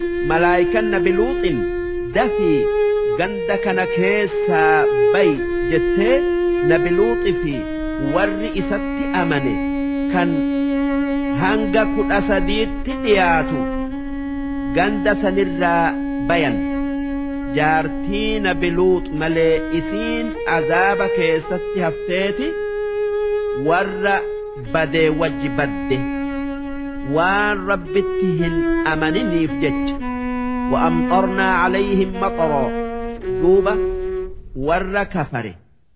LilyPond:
\new Staff \with { instrumentName = "viola" } { \time 4/4 \tempo 4 = 56 f'2 gis'4 ais'4 | gis'4 f'2 dis'4 | cis'1 | c'4 cis'2.~ |
cis'2 dis'4 ais'4 | gis'2. cis'4~ | cis'2 fis'8 e'8 dis'8 cis'8 | b2 ais4 fis4 | }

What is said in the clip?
malaayikan nabi luuxin dafii ganda kana keessaa bay jettee nabi luuxi fi warri isatti amane kan hanga kudha sadiitti dhiyaatu ganda sanirraa bayan jaartii nabi luux malee isiin azaaba keessatti hafteeti warra badee wajji badde waan rabbitti hin amaniniif jecha وأمطرنا عليهم مطرا دوبا ور كفره